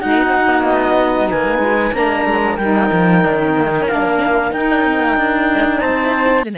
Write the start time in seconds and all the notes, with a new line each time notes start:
0.00 D#4 F#4 F#5
0.63 B3 D#5
1.29 A#3 B4 G#5
1.58 G#3
1.92 A#3 D4 A#4 A#5
2.25 G#3
2.56 G3 D#4 G5
2.92 F3
3.24 D#3
3.87 A#3 D4 F5
4.51 D#4 G5
5.16 D4
5.80 C4 C5 A5